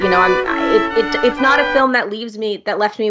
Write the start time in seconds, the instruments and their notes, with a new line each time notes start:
0.00 double bass B3, viola F#4, trumpet B4, oboe D5
0.44 double bass C#4, viola E4, trumpet A4, oboe E5
0.89 viola D4, double bass D4, oboe F#5
1.36 double bass B3, trumpet B4, oboe G5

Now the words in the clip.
You know, I'm it it it's not a film that leaves me that left me